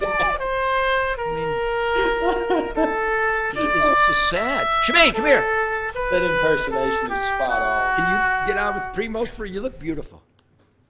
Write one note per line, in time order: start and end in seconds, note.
0.00 0.39 D5
0.39 1.17 C5
1.17 2.75 A#4
2.75 3.54 A4
3.55 4.33 D5
4.34 5.13 E5
5.13 5.92 A4
5.94 6.71 B4
6.71 7.09 A4
7.09 7.48 G4
7.49 9.06 F#4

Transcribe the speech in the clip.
I mean, it's, it's just sad. Shemane, come here. That impersonation is spot on. Can you get out with Primos? For you look beautiful.